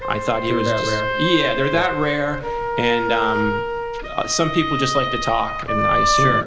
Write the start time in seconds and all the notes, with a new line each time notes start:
0.00 C5
2.43 A#4
4.02 D#5
5.67 D5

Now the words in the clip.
I thought he They were was that just, rare? yeah, they're that rare, and um, uh, some people just like to talk, and I assume Sure.